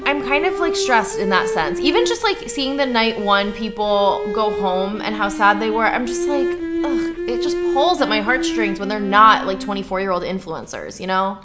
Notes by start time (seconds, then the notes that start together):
0.00 G4
1.10 A4
1.62 F4
2.19 A#4
3.84 G#4
4.92 D#4
6.04 F4
6.59 E4
7.15 F4
7.97 D4
8.25 E4
8.79 C4